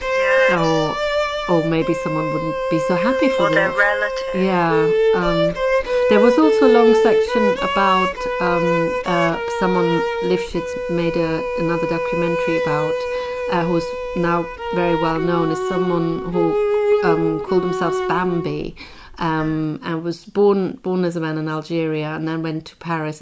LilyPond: \new Staff \with { instrumentName = "violin" } { \time 4/4 \tempo 4 = 103 c''4 d''2 c''4~ | c''1 | a'4 d''8 c''8 b'4 a'4~ | a'8 b'8 cis''4 b'4. cis''8 |
ais'2 b'2~ | b'1~ | b'4 ais'4 fis'2 | gis'2 fis'2 | }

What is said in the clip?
Yes. or or maybe someone wouldn't be so happy for or their them. relative. Yeah. Um, there was also a long section about um, uh, someone Lifshitz made a, another documentary about uh, who's now very well known as someone who um, called themselves Bambi um, and was born born as a man in Algeria and then went to Paris